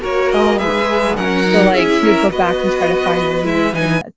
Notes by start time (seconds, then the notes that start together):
0.00 A#3 F#4 A#4 C#5
0.31 D#5
0.58 G#3 G#4 B4 E5
1.16 F#3 C#4 A#4 F#5
1.45 D#4
1.72 C#4 E4 G#4 E5
2.02 A#4
2.29 B3 F#4 B4 D#5
3.43 G#3 E4 E5
3.73 E3 D#4 G#5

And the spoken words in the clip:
Oh my gosh. So, like, he would go back and try to find them even after he had